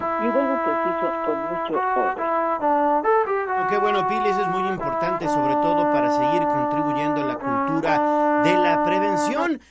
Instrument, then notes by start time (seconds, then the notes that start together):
trombone
0.00 E4
1.73 F#4
2.17 E4
2.60 D4
3.03 A4
3.26 G4
3.48 F#4
4.80 E4
5.22 D4
7.40 C#4
7.86 D4
9.35 C#4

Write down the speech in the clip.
y bueno, pues hizo con mucho orden qué bueno, Pili, eso es muy importante, sobre todo para seguir contribuyendo a la cultura de la prevención.